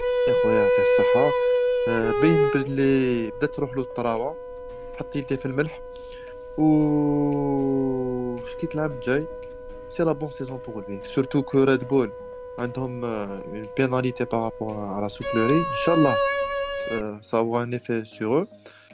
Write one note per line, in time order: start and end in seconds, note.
0.00 2.00 B4
2.00 2.67 G#4
2.67 15.20 B4
15.21 17.00 C#5